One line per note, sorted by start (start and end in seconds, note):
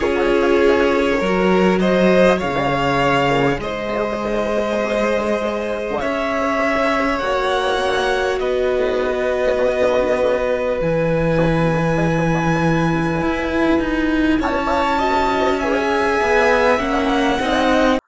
0.00 1.21 C#4
0.00 1.19 F4
0.00 1.18 G#4
0.00 1.79 C#5
1.19 2.41 F#3
1.19 2.43 F#4
1.19 1.79 A#4
1.79 2.38 C5
1.79 2.39 D#5
2.38 3.58 C#3
2.38 7.22 G#4
2.38 3.58 C#5
2.38 3.59 F5
3.58 5.98 G#3
3.58 6.00 C5
3.58 6.01 D#5
6.00 7.20 C#4
6.00 8.39 C#5
6.00 7.19 E5
7.19 8.39 A#3
7.19 10.81 F#4
7.19 8.38 F#5
8.39 10.79 B3
8.39 14.39 B4
8.39 10.79 D#5
10.81 13.21 E3
10.81 15.00 E4
10.81 14.41 G#5
13.21 13.79 E4
13.79 14.39 D#4
14.39 16.19 C#4
14.39 14.98 C#5
14.39 15.60 A5
14.98 15.60 F#4
14.98 15.58 D#5
15.58 16.78 G#4
15.58 17.38 E5
15.58 16.79 G#5
16.21 16.79 B3
16.78 17.39 A#3
16.78 17.38 C#4
16.78 17.99 F#5
17.39 17.99 C4
17.39 17.99 D#4
17.39 17.99 D#5